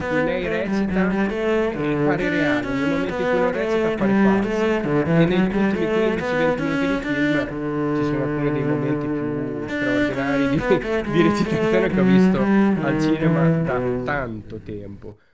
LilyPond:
\new Staff \with { instrumentName = "cello" } { \time 4/4 \tempo 4 = 136 b4 a8 g8 fis8 g8 a4 | d4 d'4 cis'4 b4 | a4 g4 a4 d8 e8 | fis8 g8 a4 b4 cis'4 |
d'4 d2.~ | d2 d'4 cis'4 | b8 a8 gis4 a4 fis4 | g4 dis4 e4 b,4 | }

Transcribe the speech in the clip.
in cui lei recita, eh, pare reale, nel momento in cui non recita, appare falsa e negli ultimi 15-20 minuti di film ci sono alcuni dei momenti più straordinari di, di recitazione che ho visto al cinema da tanto mm-hmm. tempo,